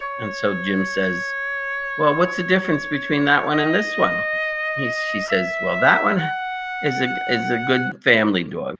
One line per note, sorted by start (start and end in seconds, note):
0.00 3.51 C#5
3.51 5.27 D#5
5.28 6.16 E5
6.17 7.92 F#5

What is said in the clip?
And so Jim says, Well, what's the difference between that one and this one? He, she says, Well, that one is a is a good family dog.